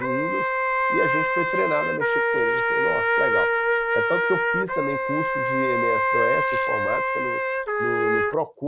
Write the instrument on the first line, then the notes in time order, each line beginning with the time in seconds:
trumpet
0.00 C5
2.00 A#4
4.68 C5
7.66 G#4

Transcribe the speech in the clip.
Windows e a gente foi treinado a mexer com eles. Eu falei, nossa, que legal. É tanto que eu fiz também curso de MS-DOS, informática, no, no, no, Pro,